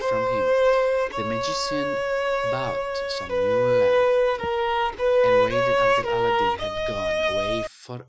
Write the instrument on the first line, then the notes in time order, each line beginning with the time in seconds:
violin
0.00 C5
1.12 C#5
3.29 B4
4.38 A#4
4.98 B4
5.50 C#5
6.03 A#4
6.59 D#5